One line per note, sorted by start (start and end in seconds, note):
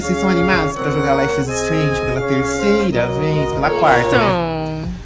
0.00 0.73 C#4
0.00 0.73 G#4
0.00 1.45 C#5
0.00 0.72 F5
0.75 1.11 C4
0.75 1.41 A#4
0.75 1.47 F#5
1.11 1.44 A#3
1.41 2.17 C4
1.41 2.86 G#4
1.41 2.19 D#5
1.41 2.16 G#5
2.16 2.90 C#4
2.16 2.55 C#5
2.16 2.88 F5
2.56 2.90 C5
2.88 3.27 F#3
2.88 3.61 F#4
2.88 4.33 A#4
2.88 3.61 D#5
3.27 3.62 G#3
3.61 4.33 A#3
3.61 4.33 F4
3.61 4.33 C#5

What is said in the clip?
Vocês são animados pra jogar Life is Strange pela terceira vez, pela quarta, né? Então.